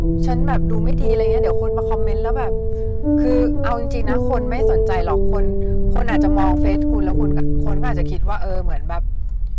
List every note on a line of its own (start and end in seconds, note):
0.00 1.01 E3
1.01 3.03 A3
3.03 3.54 D4
3.54 4.05 C#4
4.06 4.57 B3
4.57 5.06 A3
5.06 6.08 G3
6.09 7.10 D4
7.13 8.14 D3